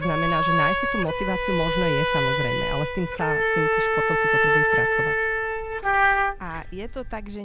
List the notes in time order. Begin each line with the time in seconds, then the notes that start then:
0.00 C#5
1.07 B4
3.19 A4
5.82 G4